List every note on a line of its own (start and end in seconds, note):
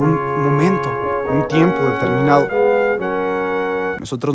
0.00 1.00 C#3
0.00 1.24 F4
0.00 1.49 G#4
0.00 1.50 C#5
1.02 1.27 C#4
1.26 1.48 B3
1.26 1.49 D#4
1.48 1.98 A#3
1.48 2.48 C#4
1.48 1.74 F#4
1.48 2.49 F#5
1.74 1.99 G#4
2.00 2.50 F#3
2.00 2.50 A#4
2.49 2.98 G#3
2.49 2.98 B3
2.49 3.00 G#4
2.49 2.98 F5
2.98 3.97 F#3
2.98 3.97 C#4
2.98 3.99 A#4
2.98 3.99 F#5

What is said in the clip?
un momento, un tiempo determinado. Nosotros